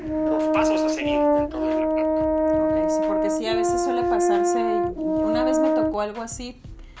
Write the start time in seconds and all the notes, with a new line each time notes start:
0.00 D#4
0.99 D4
1.49 D#4
3.45 F4
4.96 D#4